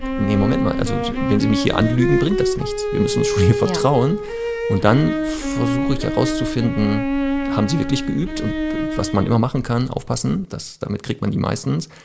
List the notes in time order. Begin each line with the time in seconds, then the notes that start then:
0.00 C4
0.85 A#3
1.14 C4
1.39 C#4
1.69 D#4
1.97 F4
2.28 F#4
2.59 G#4
4.28 A#4
4.82 D#4
5.41 C#4
6.00 D#4
6.57 C#4
8.25 D#4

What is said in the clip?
nee, Moment mal, also wenn sie mich hier anlügen, bringt das nichts. Wir müssen uns schon hier vertrauen. Und dann versuche ich herauszufinden, haben sie wirklich geübt? Und was man immer machen kann, aufpassen, das, damit kriegt man die meistens.